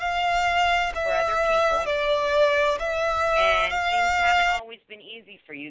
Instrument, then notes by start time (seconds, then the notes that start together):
violin
0.00 F5
0.95 E5
1.86 D5
2.79 E5
3.69 F5